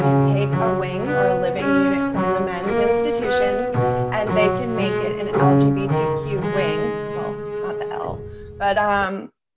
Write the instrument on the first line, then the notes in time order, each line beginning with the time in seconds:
double bass
0.00 C#3
0.53 F#3
1.05 B3
1.60 C#4
2.14 F#3
2.69 A#3
3.23 B3
3.75 B2
4.30 F#3
4.81 G#3
5.37 C#3
5.90 D#3
6.42 G#3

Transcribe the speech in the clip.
could take a wing or a living unit from the men's institutions and they can make it an LGBTQ wing. Well, not the L, but um,